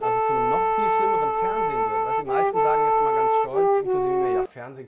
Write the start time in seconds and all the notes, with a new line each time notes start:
0.00 A4
2.24 G4
2.52 A4
3.50 G4
3.82 F#4